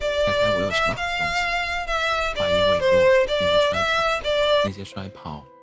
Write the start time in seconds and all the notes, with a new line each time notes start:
0.00 D5
0.70 E5
0.96 F5
1.86 E5
2.36 D5
2.80 C5
3.28 D5
3.73 E5
4.23 D5